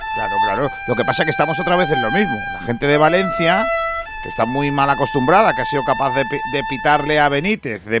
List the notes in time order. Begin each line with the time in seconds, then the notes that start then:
0.00 A5
0.61 G5
2.91 E5
4.05 A5